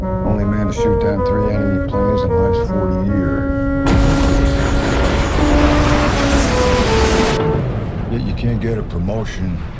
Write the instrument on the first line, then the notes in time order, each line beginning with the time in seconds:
bassoon
0.00 F#3
0.39 G#3
0.75 A#3
1.15 B3
1.51 C#4
1.90 B3
2.27 A#3
2.67 F#3
3.06 C#4
5.36 D4
6.12 C#4
6.46 B3
6.84 A3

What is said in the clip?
Only man to shoot down three enemy planes in the last 40 years. Yet you can't get a promotion,